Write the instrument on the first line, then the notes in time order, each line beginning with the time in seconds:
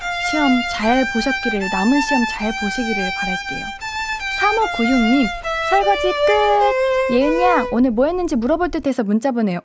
violin
0.00 F5
0.82 G5
1.60 A5
2.38 G5
3.80 A5
4.19 G5
4.61 F5
5.43 E5
5.81 D5
6.59 C5
7.20 B4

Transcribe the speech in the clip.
시험 잘 보셨기를, 남은 시험 잘 보시기를 바랄게요. 3596님, 설거지 끝! 예은 양, 오늘 뭐 했는지 물어볼 듯 해서 문자 보내요.